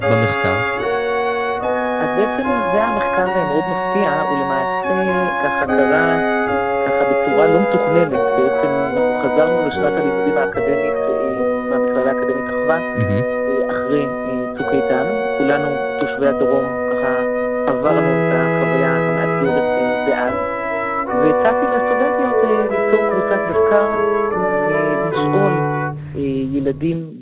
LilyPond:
<<
  \new Staff \with { instrumentName = "trumpet" } { \time 4/4 \tempo 4 = 74 f''4 fis''4 gis''2 | ais''2 gis''4 fis''4 | f''2 fis''2~ | fis''4 e''8 dis''2~ dis''8~ |
dis''2 fis''2 | dis''2 e''2 | fis''4 e''4 d''2 | e''8 d''8 cis''4 d''4 b'4 | }
  \new Staff \with { instrumentName = "horn" } { \time 4/4 cis''2 dis''4 cis''4~ | cis''2. dis''4 | cis''4 b'4 cis''4 b'4 | ais'4 cis''4 b'2~ |
b'2 cis''2 | b'1~ | b'4. ais'8 b'2~ | b'4 a'2. | }
  \new Staff \with { instrumentName = "trombone" } { \time 4/4 gis'4 fis'2 f'4 | fis'2~ fis'16 f'8. gis'4~ | gis'2 fis'8 e'8 dis'4 | cis'4 fis'2.~ |
fis'1~ | fis'2 gis'2 | dis'4 e'4 fis'2 | e'2 d'8 e'8 fis'4 | }
  \new Staff \with { instrumentName = "tuba" } { \time 4/4 cis'4 ais4 b4 cis'4 | fis2 cis'4 c'4 | cis'4 gis4 ais4 b4 | fis4 ais4 b2~ |
b2 ais2 | b2 e2 | b4 cis'4 b4. a8 | gis4 a8 gis8 fis4 d4 | }
>>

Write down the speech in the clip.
במחקר? אז בעצם זה היה מחקר אה, מאוד מפתיע, הוא למעשה ככה קרה ככה בצורה לא מתוכננת. בעצם אנחנו חזרנו לשנת הלימודים האקדמית אה, במכללה האקדמית אחווה, mm-hmm. אחרי צוק איתן. כולנו, תושבי הדרום, ככה עברנו את החוויה המאתגרת דאז. והצעתי לסטודנטיות ליצור קבוצת מחקר ולשאול ילדים